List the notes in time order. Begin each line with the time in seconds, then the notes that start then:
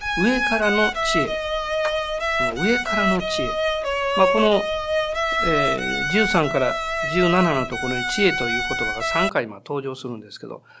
0.00 G#5
0.61 F#5
0.94 E5
1.26 D#5
2.19 E5
2.56 F#5
2.85 E5
3.19 D#5
3.84 C#5
4.51 D#5
5.14 E5
5.77 F#5
6.42 E5
7.71 F#5
9.00 E5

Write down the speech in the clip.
上からの知恵。この上からの知恵。まあ、この、えー、13から17のところに知恵という言葉が3回ま登場するんですけど、